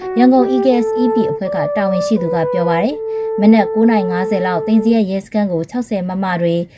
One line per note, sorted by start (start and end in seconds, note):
0.00 0.34 F#4
0.35 0.69 G4
0.69 1.40 A4
1.44 2.15 D5
2.15 2.86 B4
2.88 4.99 A4